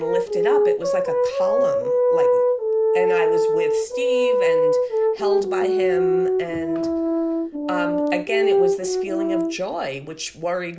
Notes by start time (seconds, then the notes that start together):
0.00 A#4
0.26 G#4
0.80 C#5
1.05 B4
1.30 C#5
1.81 B4
2.58 A4
3.90 B4
4.89 A4
5.19 G4
5.43 F#4
6.47 E4
7.52 D4
8.27 G4
8.81 F#4
9.06 E4